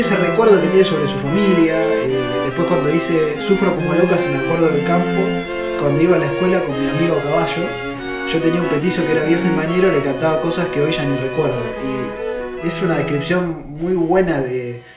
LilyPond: <<
  \new Staff \with { instrumentName = "violin" } { \time 4/4 \tempo 4 = 143 e''4 d''2 e''4 | c''4 d''4 e''2 | f''4 gis''4 g''4 f''4~ | f''2 cis''2 |
dis''4 f''2 fis''4 | dis''8 e''8 fis''2 e''4 | dis''1~ | dis''2 e''2 | }
  \new Staff \with { instrumentName = "violin" } { \time 4/4 c''2. b'4 | a'4 g'2. | gis'8 ais'8 c''4. g'8 a'4~ | a'4 c''4 ais'2 |
gis'2. fis'4~ | fis'4 b'4 ais'4 cis''4 | b'1~ | b'1 | }
  \new Staff \with { instrumentName = "viola" } { \time 4/4 g'4 a'4 g'4 e'4~ | e'4 d'4 c'2~ | c'4 f'4. e'8 c'4~ | c'4 f'2. |
dis'4 cis'2. | b8 cis'8 dis'4 cis'4 fis'4~ | fis'1 | gis'4 a'8 fis'8 gis'2 | }
  \new Staff \with { instrumentName = "cello" } { \time 4/4 e4 fis4 g4 gis4 | a4 b4 c'2 | gis8 g8 f4 c'4 f4~ | f4 a4 ais2 |
c'4 cis'2 ais4 | b4 b,4 fis4 ais4 | b2.~ b8 a8 | gis4 b4 e2 | }
>>